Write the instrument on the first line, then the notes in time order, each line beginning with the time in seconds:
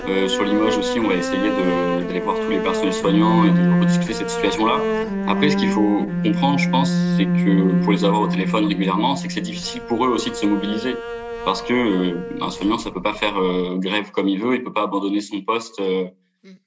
cello
0.00 B3
1.01 C4
2.02 A3
3.05 F3
4.07 A#3
4.58 A3
5.06 G3
6.06 F3
9.61 A#3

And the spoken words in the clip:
sur Limoges aussi, on va essayer d'aller voir tous les personnels soignants et de rediscuter cette situation-là. Après, ce qu'il faut comprendre, je pense, c'est que pour les avoir au téléphone régulièrement, c'est que c'est difficile pour eux aussi de se mobiliser parce que un soignant, ça peut pas faire grève comme il veut, il peut pas abandonner son poste mm.